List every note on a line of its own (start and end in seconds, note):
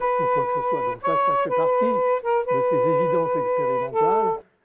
0.00 0.97 B4
1.01 1.48 C#5
1.48 2.21 B4
2.22 2.45 A#4
2.45 3.90 B4
3.90 4.39 A4